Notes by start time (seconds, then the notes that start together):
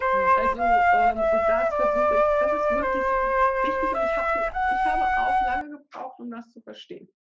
0.00 C5
0.57 F5
1.15 E5
1.70 D5
2.81 C5
3.94 E5
4.53 F#5